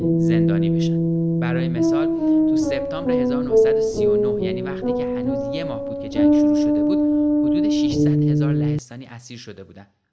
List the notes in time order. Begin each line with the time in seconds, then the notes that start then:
0.00 E3
1.75 E4
2.17 D#4
2.61 C#4
3.04 B3
3.49 A3
3.95 G#3
4.38 F#3
4.82 B3
5.25 C#4
6.15 D4
7.91 D3